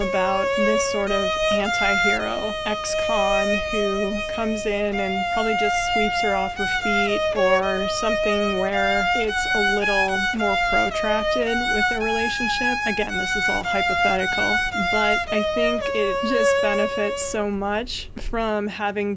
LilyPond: \new Staff \with { instrumentName = "violin" } { \time 4/4 \tempo 4 = 110 cis''2 dis''4 f''4 | dis''1~ | dis''4 f''2. | fis''8 f''8 dis''8 cis''8 dis''2 |
f''4 fis''4 gis''8 fis''8 f''4 | dis''4 fis''4 gis''2 | fis''4 f''4 fis''4 f''4 | dis''4 cis''2. | }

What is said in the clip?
about this sort of hero ex con who comes in and probably just sweeps her off her feet or something where it's a little more protracted with their relationship. Again, this is all hypothetical, but I think it just benefits so much from having